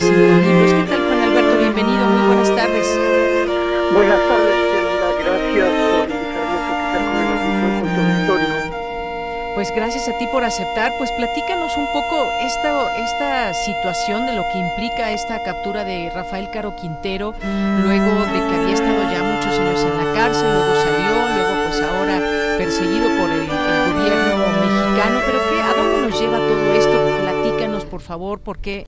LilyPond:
<<
  \new Staff \with { instrumentName = "violin" } { \time 4/4 \tempo 4 = 69 c''4 d''4 dis''2 | d''2 dis''4 f''4~ | f''4 g''4 f''2~ | f''1~ |
f''1 | e''4. f''4. fis''4~ | fis''4. g''8 a''4 g''8 fis''8 | e''2 d''2 | }
  \new Staff \with { instrumentName = "violin" } { \time 4/4 gis'8 g'8 f'4 ais'4 c''4 | ais'2~ ais'8 a'8 ais'4~ | ais'1~ | ais'1~ |
ais'1~ | ais'4 a'2.~ | a'2. d''4~ | d''4 cis''4 a'2 | }
  \new Staff \with { instrumentName = "viola" } { \time 4/4 f'8 dis'8 d'4 g'4 f'4~ | f'2 dis'4 d'4~ | d'4 dis'4 d'2~ | d'1~ |
d'1~ | d'4 cis'4 d'2~ | d'2 e'4 d'4 | b'4 a'8 g'8 fis'2 | }
  \new Staff \with { instrumentName = "cello" } { \time 4/4 f4 ais8 a8 g4 a4 | ais2 c'4 ais4 | gis8 g8 f8 dis8 ais2~ | ais1~ |
ais1 | g4 a4 d2~ | d4 d'4 cis'4 b8 a8 | g4 a4 d2 | }
>>